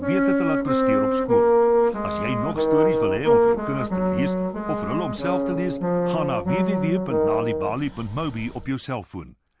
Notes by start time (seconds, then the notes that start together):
0.00 C#4
0.65 C4
1.27 A#3
1.92 G#3
2.54 D#3
3.23 A#3
3.55 G#3
3.89 F#3
4.52 G#3
5.17 C#3
5.80 F3
6.44 F#3
7.08 D#3